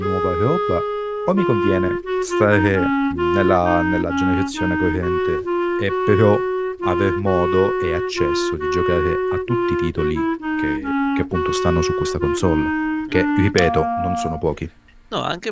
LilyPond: \new Staff \with { instrumentName = "clarinet" } { \time 4/4 \tempo 4 = 133 gis'2. f'4~ | f'8 fis'8 f'8 dis'8 cis'4 f'4 | dis'4 cis'4 dis'4 fis'4 | f'4 fis'2 f'4 |
fis'2 f'4 fis'4~ | fis'4 f'4 fis'8 e'8 dis'4 | cis'4 fis'2 f'8 dis'8~ | dis'4 d'4 ais2 | }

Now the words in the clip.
nuova roba o mi conviene stare, mhmm, nella nella generazione corrente e però aver modo e accesso di giocare a tutti i titoli che che appunto stanno su questa console, che ripeto non sono pochi. No, anche